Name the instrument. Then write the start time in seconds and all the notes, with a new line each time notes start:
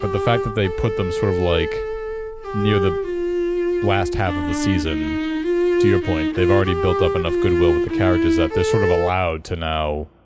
viola
0.00 G4
0.63 A4
2.44 G4
3.04 F4
4.25 D4
4.85 D#4
5.44 F4
6.02 D#4
6.36 F4
6.64 G4
7.27 F4
7.90 E4
8.50 A4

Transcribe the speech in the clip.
But the fact that they put them sort of like near the last half of the season, to your point, they've already built up enough goodwill with the characters that they're sort of allowed to now